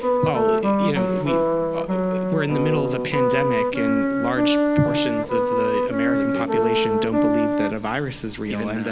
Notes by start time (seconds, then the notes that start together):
0.00 B3
0.33 A3
0.62 G3
0.93 F#3
1.23 E3
1.87 F#3
2.46 B2
3.11 B3
3.72 C#4
4.34 D4
5.28 B3
5.89 C#4
6.47 A3
7.11 D4